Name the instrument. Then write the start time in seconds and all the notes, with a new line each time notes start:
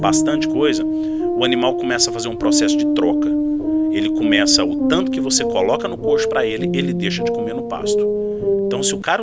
tuba
0.00 D#4
1.19 F4
2.39 D4
3.62 D#4
4.20 D4
4.77 C4
5.37 A#3
6.02 A3
6.57 F3
7.18 A#3
7.80 G#3
8.41 G3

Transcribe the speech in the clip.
bastante coisa, o animal começa a fazer um processo de troca. Ele começa, o tanto que você coloca no coxo para ele, ele deixa de comer no pasto. Então, se o cara